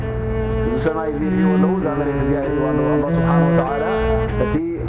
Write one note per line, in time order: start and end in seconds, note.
0.01 1.21 A3
1.21 1.81 F#3
1.81 2.42 C#3
2.46 3.06 D3
3.06 3.67 E3
3.67 4.28 A3
4.31 4.58 G#3